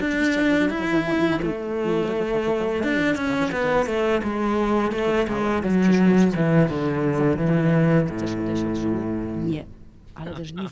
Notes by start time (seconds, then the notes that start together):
0.00 D4
0.69 E4
1.42 A3
2.83 D4
3.15 C#4
3.51 B3
3.86 A3
4.23 G#3
4.91 A3
5.27 G#3
5.63 F#3
6.35 E3
6.69 D3
7.37 E3
8.09 A2